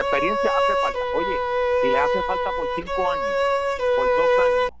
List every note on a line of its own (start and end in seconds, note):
0.00 0.94 C#5
0.94 2.82 B4
2.86 3.79 C#5
3.79 4.69 B4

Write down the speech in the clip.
experiencia hace falta. Oye, si le hace falta por cinco años, por dos años